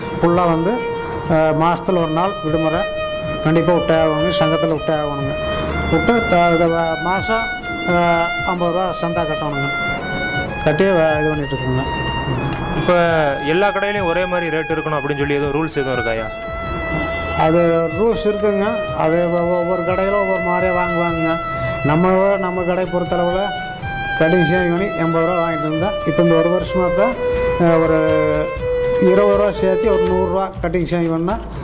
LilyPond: \new Staff \with { instrumentName = "violin" } { \time 4/4 \tempo 4 = 63 ais'2 dis''2 | d''4 dis''4 f''4 fis''4 | f''4 dis''4 f''8 fis''8 gis''4 | ais''4 gis''2.~ |
gis''8 fis''8 e''2 dis''4 | e''1 | fis''4 g''4 e''4 d''4 | c''8 b'8 c''4 b'4 a'4 | }